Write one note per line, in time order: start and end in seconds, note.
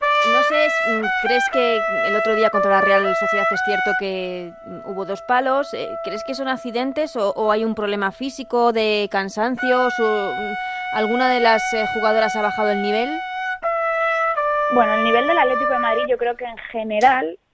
0.01 0.50 D5
0.50 1.01 E5
1.02 1.25 F#5
1.25 1.50 G5
1.52 2.53 E5
2.53 3.03 D5
3.03 3.53 E5
3.53 4.02 F#5
4.02 9.57 E5
9.57 13.60 F#5
13.62 14.35 E5
14.35 16.12 D5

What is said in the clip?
no sé, mm, ¿crees que el otro día contra la Real Sociedad es cierto que mm, hubo dos palos? Eh, ¿Crees que son accidentes o, hay un problema físico de cansancio? Mm, ¿Alguna de las eh, jugadoras ha bajado el nivel? Bueno, el nivel del Atlético de Madrid yo creo que en general